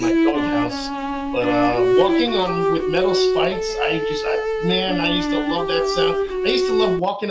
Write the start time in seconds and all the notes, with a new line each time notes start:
0.00 E4
0.34 D4
0.69 C#4
1.41 D4
1.73 F#4
2.07 E4
2.27 F#4
2.45 G4
2.79 F#4
3.51 A4
4.88 D4
5.57 G4
6.29 F#4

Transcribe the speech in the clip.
my doghouse. But uh, walking on with metal spikes, I just, I, man, I used to love that sound. I used to love walking